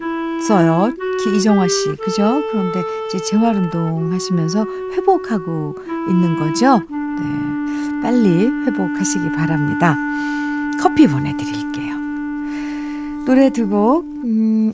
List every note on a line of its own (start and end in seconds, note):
0.00 0.97 E4
0.97 1.45 F#4
1.45 1.94 G4
1.98 3.93 A4
3.93 5.86 F#4
5.86 6.84 E4
6.89 14.26 D4